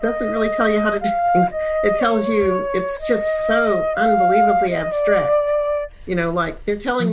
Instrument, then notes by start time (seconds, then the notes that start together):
flute
0.00 D#5
1.00 F5
1.50 D#5
1.99 C#5
2.99 D#5
3.94 F5
4.69 D#5
4.92 D5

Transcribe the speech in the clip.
doesn't really tell you how to do things. It tells you it's just so unbelievably abstract. You know, like they're telling